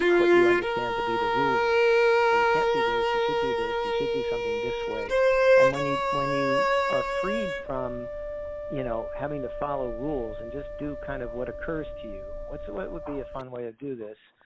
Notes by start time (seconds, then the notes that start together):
0.00 F4
0.62 A#4
5.09 C5
5.73 C#5
7.64 D5